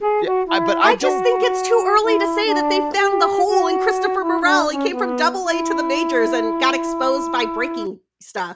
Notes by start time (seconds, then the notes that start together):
0.00 G#4
0.24 F#4
0.45 E4
0.99 F#4
2.01 E4
2.44 D4
2.97 G4
3.45 F#4
4.18 E4
4.42 D4
4.69 C#4
4.90 B3
5.41 E4